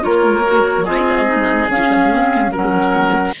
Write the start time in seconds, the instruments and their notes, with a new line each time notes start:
0.00 bassoon A#3, clarinet F4, oboe A#4, flute C#5
0.45 clarinet F#4
0.85 bassoon C4, clarinet F4, oboe G#4, flute D#5
1.25 clarinet D#4
1.69 bassoon C#4, clarinet C#4, flute F5
2.08 clarinet C4
2.51 bassoon F#3, clarinet C#4, oboe A#4, flute F#5